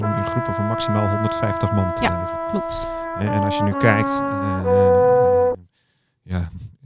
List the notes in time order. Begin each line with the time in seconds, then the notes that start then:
0.02 E4
3.24 D4
3.70 C#4
4.62 B3